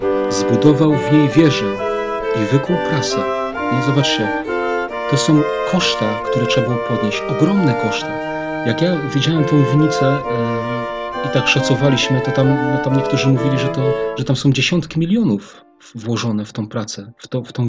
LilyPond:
<<
  \new Staff \with { instrumentName = "clarinet" } { \time 4/4 \tempo 4 = 135 g'2 d''2 | e''4 c''4 d''4 e''4 | f''4 g''4 f''4 d''4 | dis''4 d''4 c''4 d''4 |
dis''4 f''4 g''2~ | g''4 c''4 f''4 d''4~ | d''4 g''2 a''8 g''8 | fis''4 e''4 d''4 cis''4 | }
  \new Staff \with { instrumentName = "violin" } { \time 4/4 d'2 a'4 b'4~ | b'4 a'4 g'2 | ais'2 a'4 ais'4 | c''4 ais'4 c''4 ais'4~ |
ais'1~ | ais'4 a'4 c''4 ais'4~ | ais'4 d''4 c''8 ais'8 a'4~ | a'4 b'4 a'8 gis'8 a'4 | }
  \new Staff \with { instrumentName = "trombone" } { \time 4/4 b2 d'4 g'4 | e'2 d'4 c'4 | f'4 dis'8 d'8 c'4 f'4~ | f'1 |
g'4 d'4 dis'2 | g'4 f'2.~ | f'4. d'8 dis'8 e'4. | d'4. b8 e'2 | }
  \new Staff \with { instrumentName = "tuba" } { \time 4/4 g2 fis4 g4 | gis4 a4 b4 c'4 | d'4 dis'4 f'4 ais4 | a4 ais4 a4 ais8 gis8 |
g4 ais4 dis2~ | dis4 f4 a4 ais4~ | ais4 b4 c'4 cis'4 | d'4 gis4 e4 a4 | }
>>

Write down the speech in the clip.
Zbudował w niej wieżę i wykuł prasę. Nie, zobaczcie, to są koszta, które trzeba było podnieść, ogromne koszta. Jak ja widziałem tą winnicę yy, i tak szacowaliśmy, to tam, no tam niektórzy mówili, że, to, że tam są dziesiątki milionów włożone w tą pracę, w, to, w tą